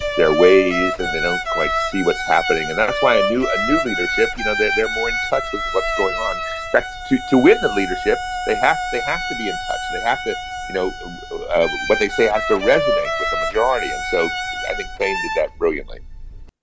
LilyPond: \new Staff \with { instrumentName = "violin" } { \time 4/4 \tempo 4 = 124 d''4. e''8 fis''4 e''4 | fis''2 d''4 e''4 | fis''4 g''4 fis''4 e''4~ | e''2 fis''2~ |
fis''1~ | fis''1 | g''4 fis''8 e''8 d''4 e''4 | fis''2. a''4 | }